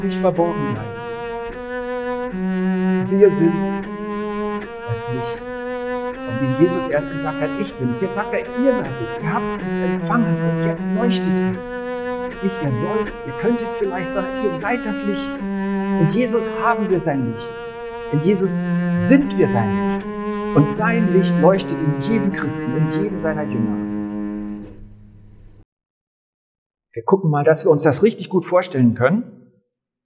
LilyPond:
\new Staff \with { instrumentName = "cello" } { \time 4/4 \tempo 4 = 78 fis8 gis8 ais4 b4 fis4 | g4 gis4 ais4 b4 | c'4 cis'4 ais4 b8 ais8 | gis8 fis8 e4 fis4 b4 |
ais8 gis8 ais4 c'4 cis'4 | g4 a4 ais2 | f4 g4 gis4 f4 | cis4 dis4 gis,2 | }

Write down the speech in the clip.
nicht verborgen bleiben. Wir sind das Licht, von dem Jesus erst gesagt hat, ich bin es. Jetzt sagt er, ihr seid es. Ihr habt es empfangen und jetzt leuchtet ihr. Nicht ihr sollt, ihr könntet vielleicht, sondern ihr seid das Licht. In Jesus haben wir sein Licht. In Jesus sind wir sein Licht. Und sein Licht leuchtet in jedem Christen, in jedem seiner Jünger. Wir gucken mal, dass wir uns das richtig gut vorstellen können.